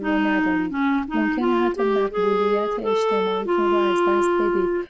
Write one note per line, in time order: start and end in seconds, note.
0.00 0.69 D#4
0.69 1.04 C#4
1.07 1.39 D#4
1.39 1.74 F4
1.75 2.10 G4
2.10 2.80 G#4
2.82 3.45 A4
3.45 4.84 F4